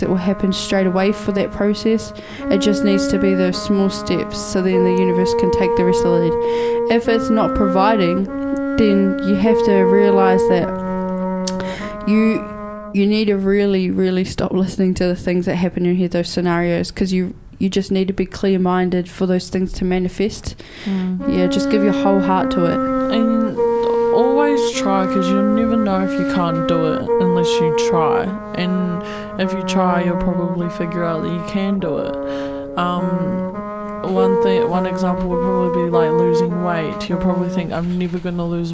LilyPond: \new Staff \with { instrumentName = "bassoon" } { \time 4/4 \tempo 4 = 51 gis2 cis'4 gis4 | ais2 c'4 cis'4 | ais4 fis4 gis4 cis4~ | cis1~ |
cis2 cis'4 c'4 | ais4 c'4 cis'8 c'8 ais4 | gis4 fis4 gis4 cis4 | fis8 gis8 ais8 fis8 b8 ais8 gis8 fis8 | }